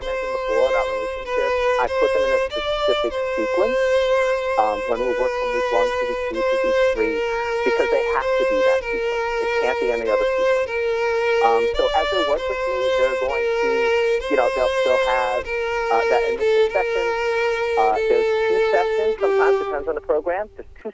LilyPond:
\new Staff \with { instrumentName = "violin" } { \time 4/4 \tempo 4 = 97 c''2 b'4 c''4 | d''4 c''2. | b'2~ b'16 c''4 ais'8.~ | ais'4~ ais'16 c''4 ais'4.~ ais'16~ |
ais'16 c''4 ais'4.~ ais'16 d''4 | c''4. ais'4. c''4~ | c''4 ais'4. a'8 ais'4~ | ais'4 a'2 g'4 | }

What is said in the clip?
mentioned before about relationships, I put them in a specific sequence um, when we work from week one to week two to week three, because they have to be that sequence. It can't be any other sequence. Um, so as they work with me, they're going to, you know, they'll they'll have uh, that initial session. Uh, there's two sessions. Sometimes depends on the program. There's two